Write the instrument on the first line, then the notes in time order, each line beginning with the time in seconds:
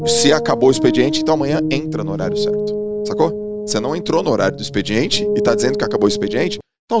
tuba
0.00 A#3
0.71 D#4
1.48 D#3
2.20 G#3
4.38 C#3
5.11 G#3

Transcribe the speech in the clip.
Se acabou o expediente, então amanhã entra no horário certo. Sacou? Você não entrou no horário do expediente e tá dizendo que acabou o expediente, então